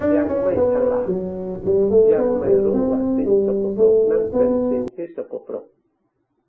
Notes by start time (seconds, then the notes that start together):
0.00 D4
0.27 C#4
0.56 B3
1.05 F#3
1.64 G3
1.90 A3
2.16 B3
2.45 G3
2.72 C4
3.25 G3
3.77 A3
4.32 B3